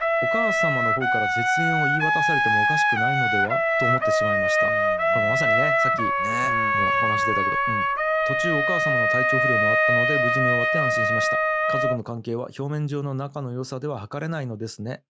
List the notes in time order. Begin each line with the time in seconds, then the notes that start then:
0.00 E5
1.00 F#5
2.00 G#5
2.96 F#5
3.50 E5
4.00 D#5
4.98 E5
5.97 C#5
7.96 D#5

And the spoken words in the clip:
お母様の方から絶縁を言い渡されてもおかしくないのではと思ってしまいました、うんこれもまさにねさっきね。もう話出たけど、うん。途中お母様の体調不良もあったので無事に終わって安心しました。家族の関係は表面上の仲の良さでは測れないのですね。